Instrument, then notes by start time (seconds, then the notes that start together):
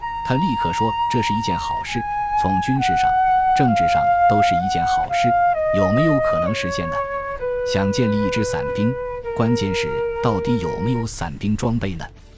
flute
0.00 A#5
1.85 G#5
2.77 F#5
3.68 F5
4.59 F#5
5.08 F5
5.54 D#5
6.45 C#5
7.38 B4
9.23 A#4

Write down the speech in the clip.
他立刻说这是一件好事，从军事上、政治上都是一件好事。有没有可能实现呢？想建立一支伞兵，关键是到底有没有伞兵装备呢？